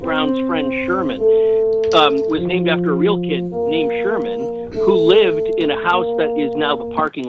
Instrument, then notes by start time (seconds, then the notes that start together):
tuba
0.02 C4
1.18 A3
2.36 F3
3.51 A#3
4.74 A3
5.90 A#3